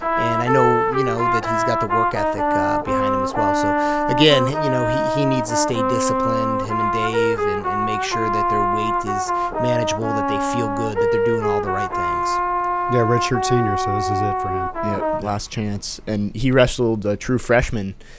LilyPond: \new Staff \with { instrumentName = "trombone" } { \time 4/4 \tempo 4 = 126 e'4 a'4 g'8 f'8 e'4 | f'8 dis'8 d'4 c'4 d'4~ | d'4 c'8 dis'2 d'8 | c'2 f'4 ais'8 gis'8 |
fis'4 f'2 fis'8 f'8 | dis'4 cis'2 ais'4 | gis'8 fis'8 f'2. | fis'2. e'8 dis'8 | }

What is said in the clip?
And I know, you know, that he's got the work ethic uh, behind him as well. So again, you know, he, he needs to stay disciplined, him and Dave, and, and make sure that their weight is manageable, that they feel good, that they're doing all the right things. Yeah, redshirt senior, so this is it for him. Yep, last chance. And he wrestled a true freshman,